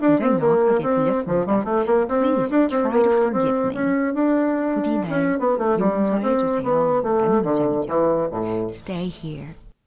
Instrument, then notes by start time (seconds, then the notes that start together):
bassoon
0.00 D4
0.21 C4
0.40 A#3
0.82 C4
1.27 F3
1.46 G3
1.64 A3
1.85 A#3
2.08 C4
2.50 D4
2.70 C4
2.91 A#3
3.32 C4
3.73 C#4
4.14 D4
5.09 C#4
5.39 B3
5.58 A3
5.79 G3
6.22 C4
6.63 B3
7.03 A3
7.43 D3
7.88 E3
8.31 A2